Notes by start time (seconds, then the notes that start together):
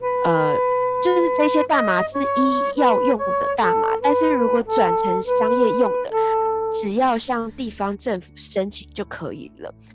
0.00 B4
1.68 D#5
2.11 C#5
2.75 B4
3.15 C#5
3.58 A4
3.99 B4
4.65 A4
5.24 B4
6.08 A4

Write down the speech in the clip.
呃，就是这些大麻是医药用的大麻，但是如果转成商业用的。只要向地方政府申请就可以了，